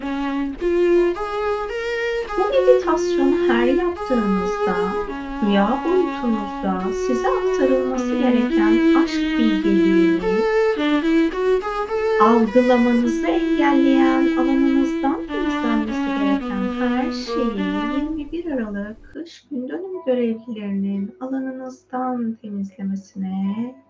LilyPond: \new Staff \with { instrumentName = "viola" } { \time 4/4 \tempo 4 = 106 cis'4 f'4 gis'4 ais'4 | gis'8 fis'8 f'2 gis'4~ | gis'4 cis'2. | fis'2 b4 e'4 |
dis'4 e'4 a'4 d'8 e'8 | fis'8 gis'8 a'4 b'4 e'4~ | e'2. d'4 | cis'4 b4. ais8 d'4 | }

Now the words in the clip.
Bu meditasyonu her yaptığınızda rüya boyutunuzda size aktarılması gereken aşk bilgeliğini algılamanızı engelleyen alanınızdan temizlenmesi gereken her şeyi 21 Aralık kış gün dönüm görevlilerinin alanınızdan temizlemesine